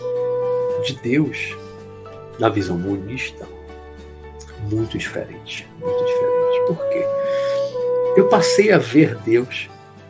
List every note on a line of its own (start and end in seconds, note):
0.00 0.93 B4
0.93 5.81 A4
5.81 6.75 B4
6.76 7.70 C#5
7.70 8.64 B4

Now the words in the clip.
de Deus na visão monista muito diferente, muito diferente. Por quê? Eu passei a ver Deus,